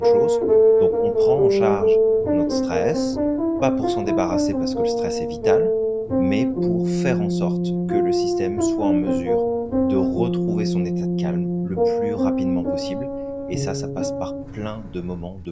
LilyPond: \new Staff \with { instrumentName = "tuba" } { \time 4/4 \tempo 4 = 133 ais4 a4 ais8 a8 g4 | a4 d'8 c'8 ais8 c'8 d'8 e'8 | c'8 f'8 e'8 d'8 c'8 ais4. | a4. c'4 f4.~ |
f4. f'4. e'8 d'8 | c'8 ais4 c'4 f4.~ | f2 ais4 c'4 | cis'2 cis4 cis'4 | }